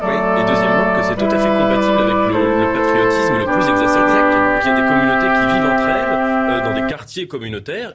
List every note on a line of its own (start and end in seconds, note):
0.00 1.15 F#3
0.00 1.15 A3
0.00 1.16 A4
0.00 1.16 D5
1.15 2.30 G3
1.15 3.44 E4
1.15 2.32 B4
1.15 1.75 E5
1.75 2.33 D5
2.32 3.46 A3
2.32 3.45 A4
2.32 3.47 C5
3.44 4.61 B3
3.44 4.59 D4
3.44 6.91 G4
3.44 4.62 D5
4.62 6.91 C4
4.62 6.91 E5